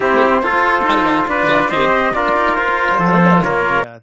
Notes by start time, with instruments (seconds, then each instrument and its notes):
0.00 cello C4, trombone E4, trumpet G4, flute C5
0.42 cello F4, trombone F4, trumpet A4
0.82 cello D#4
1.27 cello D4, trumpet B4, flute D5
1.69 cello C4, trombone G4, trumpet C5, flute D#5
2.13 cello D4, trombone F4, trumpet A#4, flute D5
2.36 cello D#4
2.55 cello F4, flute C5
2.98 cello F3, trumpet A4
3.42 cello A#3, trumpet A#4, flute C#5